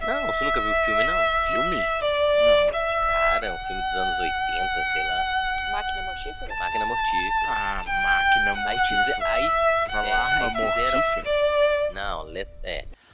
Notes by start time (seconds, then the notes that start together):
0.00 E5
2.01 D5
2.73 E5
3.41 F#5
6.49 A5
7.86 G5
8.54 F#5
9.20 E5
9.88 F#5
10.54 E5
11.25 D5